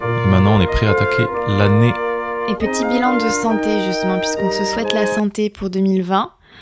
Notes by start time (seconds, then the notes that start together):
0.00 A#2 F4 A#4 D5
0.44 A#3
0.66 D#5
0.85 A3 C5 F5
1.27 A#3 A#4
1.33 D5
2.57 C4 G#4 D#5
2.64 D#4
2.81 F5
3.03 D4 F4 A#4
3.47 D#4 G5
4.36 G3 A#5
4.78 G#3 C5 G#5